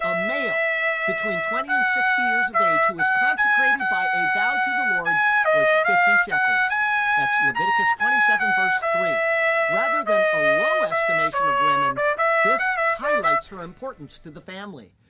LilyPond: \new Staff \with { instrumentName = "trumpet" } { \time 4/4 \tempo 4 = 143 e''1 | fis''2 e''4 fis''4 | gis''4 fis''2. | gis''4 dis''4 f''4 fis''4 |
gis''2 ais''4 gis''4 | fis''4 e''2. | dis''2 e''4 cis''4~ | cis''8 d''8 e''4 fis''8 e''8 d''8 e''8 | }